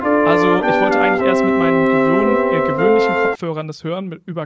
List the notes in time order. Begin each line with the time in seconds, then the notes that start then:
0.00 D4 F4 A4 D5
0.59 B3 D4 G4 G5
0.90 F5
1.19 C4 E5
2.23 B3
2.76 A3 A4 F5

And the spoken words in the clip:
Also ich wollte eigentlich erst mit meinen gewöhn, äh, gewöhnlichen Kopfhörern das hören mit, über